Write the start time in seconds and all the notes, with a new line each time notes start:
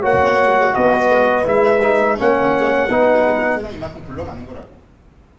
0.00 A#3 F#4 C#5 F#5
0.74 B3 B4 D#5
1.43 G#3 E4 E5
1.81 D#4
2.17 A#3 C#4 C#5 F#5
2.88 B3 D#4 B4